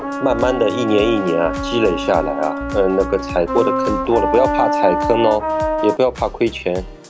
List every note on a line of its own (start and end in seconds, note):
0.00 3.45 C#4
3.45 4.09 C4
4.12 5.39 D4
5.39 5.97 D#4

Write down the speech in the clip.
慢慢的一年一年啊，积累下来啊，嗯，那个踩过的坑多了，不要怕踩坑哦，也不要怕亏钱，